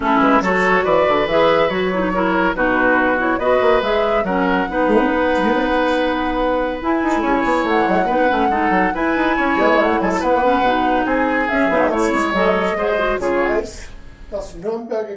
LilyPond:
<<
  \new Staff \with { instrumentName = "flute" } { \time 4/4 \tempo 4 = 141 a'8 b'8 cis''4 d''4 e''4 | cis''2 b'4. cis''8 | dis''4 e''4 fis''2~ | fis''1 |
gis''2 fis''2~ | fis''4 gis''2 fis''8 gis''16 a''16 | fis''2 gis''4 e''4 | cis''4 dis''2 cis''4 | }
  \new Staff \with { instrumentName = "oboe" } { \time 4/4 e'4 a'4 b'2~ | b'4 ais'4 fis'2 | b'2 ais'4 b'4~ | b'1~ |
b'4 cis''2 b'4 | a'4 b'4 cis''4. a'8 | b'2 gis'2 | cis''2 c''4 gis'4 | }
  \new Staff \with { instrumentName = "clarinet" } { \time 4/4 cis'4 fis'2 gis'4 | fis'8 e'16 dis'16 e'4 dis'4. e'8 | fis'4 gis'4 cis'4 dis'4~ | dis'1 |
e'2. dis'8 cis'8 | dis'4 e'2.~ | e'8 cis'8 dis'2 cis'8 dis'8 | e'4 a'4 gis'8 fis'8 f'4 | }
  \new Staff \with { instrumentName = "bassoon" } { \time 4/4 a8 gis8 fis4 e8 d8 e4 | fis2 b,2 | b8 ais8 gis4 fis4 b4~ | b1 |
e'8 dis'8 cis'8 b8 a8 fis8 b8 a8 | gis8 fis8 e'8 dis'8 cis'8 b8 a8 fis8 | b4 b,4 c'4 cis'8 b8 | a8 gis8 fis4 gis4 cis4 | }
>>